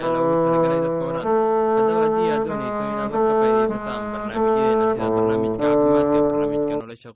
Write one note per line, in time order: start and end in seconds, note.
0.00 1.22 E3
1.22 2.46 A3
2.48 3.10 G#3
3.12 3.68 A3
3.68 4.30 G#3
4.34 4.95 A3
4.96 5.57 A2
5.57 6.81 D3